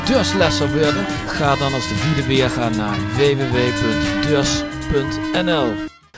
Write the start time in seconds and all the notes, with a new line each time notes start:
0.00 D4
1.20 D#4
3.52 D4
4.70 D#4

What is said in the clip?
Deurslesser worden? Ga dan als de vierde weerga naar www.deurs.nl